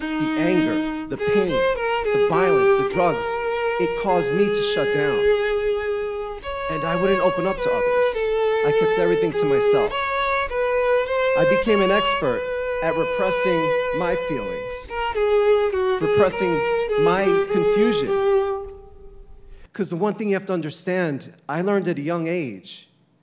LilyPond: \new Staff \with { instrumentName = "violin" } { \time 4/4 \tempo 4 = 103 dis'2 gis'8 c''8 ais'8 gis'8 | g'4 ais'2 gis'4~ | gis'2. cis''4~ | cis''4 b'4 a'2 |
gis'4 cis''4 b'4 c''4 | cis''4 b'2.~ | b'4. ais'8 gis'4 fis'8 gis'8 | ais'4 gis'8 g'8 gis'4 g'4 | }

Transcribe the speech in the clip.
the anger, the pain, the violence, the drugs, it caused me to shut down. And I wouldn't open up to others. I kept everything to myself. I became an expert at repressing my feelings, repressing my confusion. Because the one thing you have to understand, I learned at a young age